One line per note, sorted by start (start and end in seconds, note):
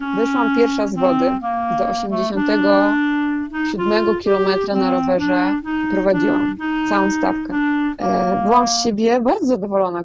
0.00 0.94 C#4
0.94 1.40 C4
1.40 2.09 A#3
2.09 2.32 A3
2.34 3.50 D4
3.50 3.74 D#4
3.75 4.22 F4
4.23 4.70 G4
4.70 5.16 C4
5.16 5.61 D4
5.61 6.08 D#4
6.09 6.56 D4
6.56 7.48 D#4
7.48 7.95 D4
7.99 8.89 A#3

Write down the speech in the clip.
Wyszłam pierwsza z wody do 87 kilometra na rowerze. Prowadziłam całą stawkę. E, byłam z siebie bardzo zadowolona.